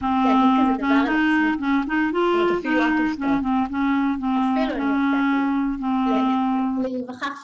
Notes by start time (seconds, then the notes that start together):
0.01 C4
0.80 C#4
1.05 D#4
1.58 C#4
1.86 D#4
2.12 F4
2.62 D#4
3.17 C#4
3.41 C4
3.69 C#4
4.18 C4
4.75 C#4
5.78 C4